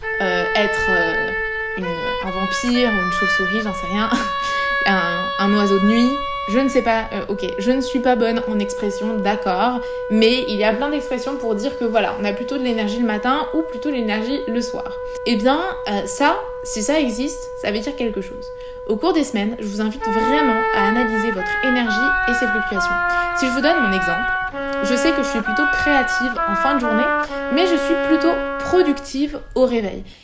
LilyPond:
\new Staff \with { instrumentName = "oboe" } { \time 4/4 \tempo 4 = 66 a'2 b'8 cis''8 d''4 | cis''1 | b'1~ | b'1~ |
b'1~ | b'2 a'4. gis'8 | fis'4 f'4 fis'4 cis'4 | fis'4 e'8 d'8 cis'2 | }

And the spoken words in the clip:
euh, être euh, une, un vampire ou une chauve-souris, j'en sais rien, un, oiseau de nuit. Je ne sais pas, euh, ok, je ne suis pas bonne en expression, d'accord, mais il y a plein d'expressions pour dire que voilà, on a plutôt de l'énergie le matin ou plutôt l'énergie le soir. Eh bien, ça, si ça existe, ça veut dire quelque chose. Au cours des semaines, je vous invite vraiment à analyser votre énergie et ses fluctuations. Si je vous donne mon exemple, je sais que je suis plutôt créative en fin de journée, mais je suis plutôt productive au réveil.